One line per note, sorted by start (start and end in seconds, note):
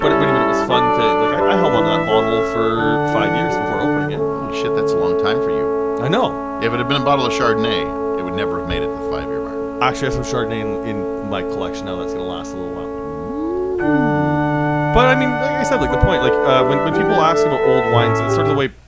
0.00 0.67 G3
0.00 0.69 C#4
0.00 0.70 E4
0.00 0.69 A4
0.67 1.36 F#3
0.67 2.07 D4
0.67 1.38 A4
0.67 1.38 D5
1.37 1.71 G3
1.37 2.07 B4
1.37 2.77 E5
1.74 2.07 E3
2.07 2.76 A3
2.07 2.73 C#4
2.07 15.87 A4
2.73 3.11 D3
2.73 4.11 D4
2.73 4.12 F#5
3.11 3.45 E3
3.47 3.78 F#3
3.78 4.13 D3
4.12 13.80 A3
4.12 13.79 C#4
4.12 13.78 E5
13.78 15.18 D3
13.78 17.58 D4
13.78 16.54 F#5
15.20 15.54 D4
15.54 15.87 C#4
15.87 16.21 B3
15.87 16.91 B4
16.21 16.55 A3
16.55 16.89 G3
16.55 16.91 E5
16.90 17.23 E3
16.90 17.25 G4
16.90 17.08 F#5
17.08 17.23 G5
17.23 17.91 A3
17.23 18.26 A4
17.23 18.61 E5
17.59 17.93 B3
17.91 18.60 A2
17.91 18.62 C#4
18.26 18.61 G4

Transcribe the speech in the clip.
But, but I mean, it was fun to like. I, I held onto that bottle for five years before opening it. Holy shit, that's a long time for you. I know. If it had been a bottle of Chardonnay, it would never have made it to the five year mark. Actually, I have some Chardonnay in, in my collection now. That's gonna last a little while. Ooh. But I mean, like I said, like the point, like uh, when when people ask about old wines, and it's sort of the way